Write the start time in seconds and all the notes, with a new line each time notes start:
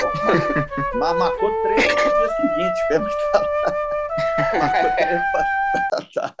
0.00 D5
0.68 C#5
0.91 B4
1.37 A4
1.83 D5
2.27 E5
2.97 D5
4.09 E5
4.53 F#5
5.00 G5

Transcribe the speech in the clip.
Mas, mas marcou treino no dia seguinte, tivemos que. Marcou treino para.